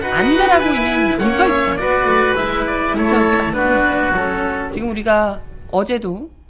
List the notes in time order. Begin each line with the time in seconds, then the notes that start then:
0.00 D#4 F#4 B4 F#5
0.59 E4 G#5
1.18 A#3 C#4 C#5 F#5
1.45 E5
1.76 B3 F#4 B4 D5
2.04 A3
2.35 G#3 E4 E5
2.67 D5
2.97 A3 A4 C#5
3.53 B3 D4 F#4 B4
4.12 F#3 C#4 A4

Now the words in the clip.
안달하고 있는 이유가 있다. 이런 분석이 많습니다. 지금 우리가 어제도